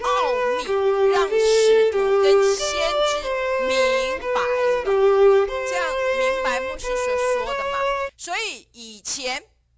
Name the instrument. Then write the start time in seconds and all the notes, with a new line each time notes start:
violin
0.00 B4
0.67 G4
1.30 A4
1.92 G4
2.59 D5
3.22 C5
4.21 B4
4.84 G4
5.48 C5
6.82 B4
7.46 C#5